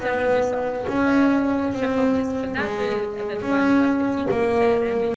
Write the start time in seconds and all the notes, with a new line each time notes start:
0.00 B3
0.87 C#4
1.73 C4
2.58 G#3
3.42 C#4
4.31 A#3